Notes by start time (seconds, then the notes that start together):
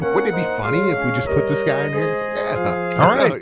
0.00 A#3 C#4 A#4 F#5
0.30 D#4 C5
0.62 G#3 F4 C#5 F5
0.95 C#4
1.25 G3 A#4 D#5
1.91 G#3 G#4 C5
2.54 F3 F5